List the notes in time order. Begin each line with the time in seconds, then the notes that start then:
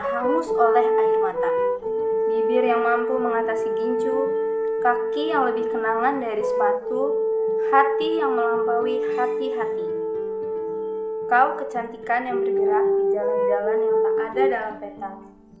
0.01 C#5
0.21 B4
0.46 A4
1.33 B4
1.82 A4
6.39 B4
6.82 A4
12.29 G4
13.19 B4
13.62 A4
14.34 G4